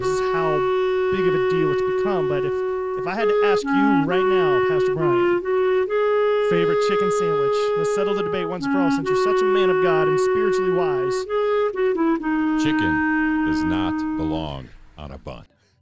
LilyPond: \new Staff \with { instrumentName = "clarinet" } { \time 4/4 \tempo 4 = 133 fis'1~ | fis'2. gis'4 | cis'4 fis'2 f'4 | fis'4 gis'2.~ |
gis'2. cis'4 | fis'1~ | fis'4 gis'4 fis'8 e'8 dis'4~ | dis'1 | }